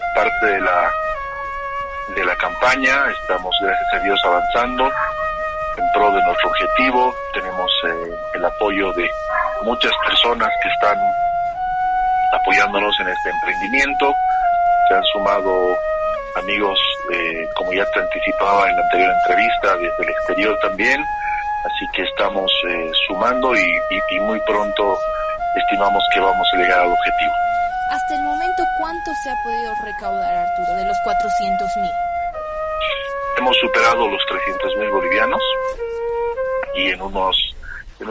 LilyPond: \new Staff \with { instrumentName = "flute" } { \time 4/4 \tempo 4 = 52 f''8 dis''8 cis''4 dis''4 f''4 | dis''4 f''8 dis''8 cis''4 dis''4~ | dis''4 f''4 fis''4 gis''4 | fis''8 f''8 dis''4 cis''4 dis''4 |
f''4 dis''4 gis''4 cis''4 | dis''2 f''2 | fis''4 gis''4 f''2 | dis''8 cis''8 c''8 cis''8 c''4 ais'8 c''16 cis''16 | }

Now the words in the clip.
parte de la, de la campaña. Estamos, gracias a Dios, avanzando en pro de nuestro objetivo. Tenemos eh, el apoyo de muchas personas que están apoyándonos en este emprendimiento. Se han sumado amigos, eh, como ya te anticipaba en la anterior entrevista, desde el exterior también. Así que estamos eh, sumando y, muy pronto estimamos que vamos a llegar al objetivo. Hasta el momento, ¿cuánto se ha podido recaudar, Arturo, de los 400 mil? Hemos superado los 300 mil bolivianos y en unos, en